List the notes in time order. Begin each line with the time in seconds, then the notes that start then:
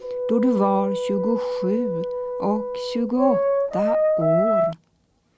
0.00 B4
3.15 C#5
3.70 D#5
4.20 E5